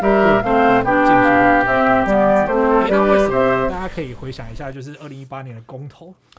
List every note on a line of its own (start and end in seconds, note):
0.00 0.42 G3
0.00 0.41 G4
0.00 0.43 A#4
0.00 0.41 E5
0.41 0.83 A3
0.41 0.85 C4
0.41 0.84 C5
0.41 0.82 F5
0.83 1.65 B3
0.83 1.66 D4
0.83 2.69 G4
0.83 1.23 G5
1.23 1.64 F5
1.65 2.05 C4
1.65 2.07 C4
1.65 2.06 E5
2.05 2.46 G3
2.05 2.49 B3
2.05 2.46 D5
2.46 2.88 A3
2.46 2.87 C4
2.46 2.88 C5
2.69 2.89 A4
2.87 3.29 G3
2.87 3.70 G4
2.87 3.29 B4
2.87 3.29 D5
3.29 3.72 C4
3.29 3.70 C5
3.29 3.73 E5